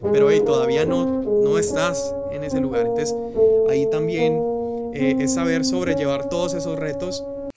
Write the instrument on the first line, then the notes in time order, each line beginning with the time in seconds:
tuba
0.03 G#3
0.45 A#3
0.87 C4
1.24 G#3
1.69 C#4
2.50 C4
2.71 A#3
3.34 A3
4.17 A#3
4.98 C4
5.86 C#4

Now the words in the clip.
pero hey, todavía no, no estás en ese lugar. Entonces ahí también eh, es saber sobrellevar todos esos retos.